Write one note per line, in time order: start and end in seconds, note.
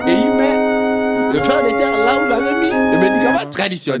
0.00 1.37 C4
0.00 1.35 D#4
0.00 3.38 G#4
0.00 1.35 F#5
1.36 2.69 C#4
1.36 2.71 C#4
1.36 2.37 F5
2.39 2.70 F#5
2.69 3.38 C4
2.69 3.37 D#4
2.69 3.37 G#5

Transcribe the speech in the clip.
Et il met le verre de terre là où il avait mis le médicament traditionnel.